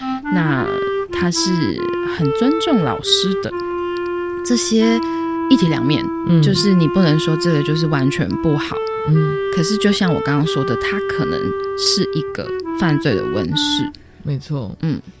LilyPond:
\new Staff \with { instrumentName = "clarinet" } { \time 4/4 \tempo 4 = 138 c'8 d'8 e'16 f'16 g'4 f'8 e'4 | f'4 a'2 g'4 | f'2. e'4~ | e'2. f'4~ |
f'2. e'4 | a'4 g'2 a'4 | g'1~ | g'8 fis'8 e'4 fis'4 d'4 | }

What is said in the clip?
那他是很尊重老师的，这些一体两面，嗯，就是你不能说这个就是完全不好，嗯，可是就像我刚刚说的，他可能是一个犯罪的温室，没错，嗯。